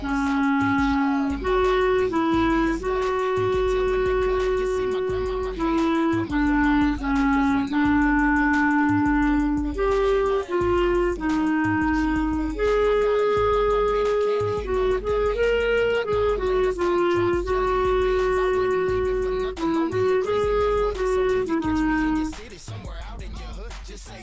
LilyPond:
\new Staff \with { instrumentName = "clarinet" } { \time 4/4 \tempo 4 = 86 cis'2 fis'4 e'4 | fis'1 | e'4 d'4 cis'4 d'4~ | d'2 g'4 f'4 |
dis'2 gis'2~ | gis'4 fis'8 gis'8 ais'4 gis'8 fis'8 | f'4 fis'2. | e'8 fis'8 gis'4 fis'8. e'16 dis'4 | }